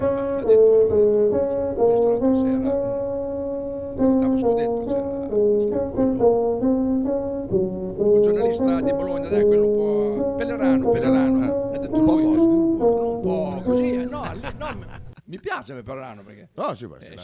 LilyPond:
\new Staff \with { instrumentName = "tuba" } { \time 4/4 \tempo 4 = 136 cis'4 a4 gis4 cis'4 | ais4 c'4 cis'2~ | cis'4 c'4 ais4 cis'4 | gis4 cis'8 c'8 ais4 c'4 |
cis'4 fis4 gis4 ais8 c'8 | cis'4 gis2 cis'4 | c'8 ais8 c'4 cis'4 dis'4 | e'4 ais4 fis4 b4 | }